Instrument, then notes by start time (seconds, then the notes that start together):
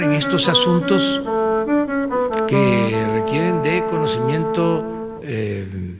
bassoon
0.00 D4
0.21 C#4
0.42 B3
0.80 C#4
1.25 A3
1.66 D4
1.86 C#4
2.09 B3
2.29 A3
2.51 G3
2.90 A3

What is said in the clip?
en estos asuntos que requieren de conocimiento eh,